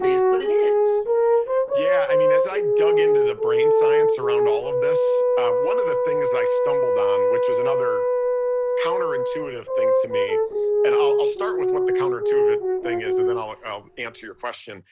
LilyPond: \new Staff \with { instrumentName = "horn" } { \time 4/4 \tempo 4 = 143 fis'4 gis'4. ais'4 c''8 | cis''4 c''4 gis'2 | a'2 gis'4 b'4~ | b'1~ |
b'1~ | b'2. c''4 | b'8 a'8 gis'2 fis'4~ | fis'4 gis'4 fis'8 f'8 fis'4 | }